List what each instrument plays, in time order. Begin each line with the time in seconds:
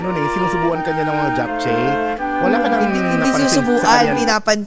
0.00 cello A#3, clarinet F4, oboe D5, flute A#5
0.72 clarinet D#4, cello D#4, oboe A#4, flute G5
1.45 cello A3, oboe C5, flute F5
2.16 cello B3, clarinet D4, oboe G4, flute G5
2.53 flute F5
2.88 cello C4, clarinet C4, flute D#5
3.62 cello B3, clarinet D4, flute G5